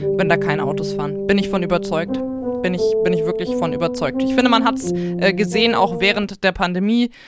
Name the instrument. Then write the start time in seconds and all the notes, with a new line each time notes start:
tuba
0.00 G3
2.08 C4
2.41 B3
2.77 A3
3.46 B3
4.13 C4
4.82 F3
5.51 A#3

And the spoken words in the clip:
wenn da keine Autos fahren. Bin ich von überzeugt. Bin ich, bin ich wirklich von überzeugt. Ich finde, man hat es äh, gesehen, auch während der Pandemie,